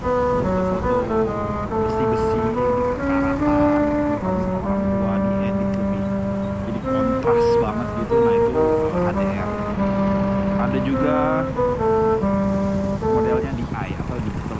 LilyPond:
\new Staff \with { instrumentName = "bassoon" } { \time 4/4 \tempo 4 = 143 b4 fis4 b8 a8 gis4 | a2 b4 cis'4 | d'2 fis4 g4~ | g1~ |
g16 c'4 ais4 gis4 ais8.~ | ais16 dis4 f8 g8 gis4 g8.~ | g2 c'4. b8 | a4 g2 a4 | }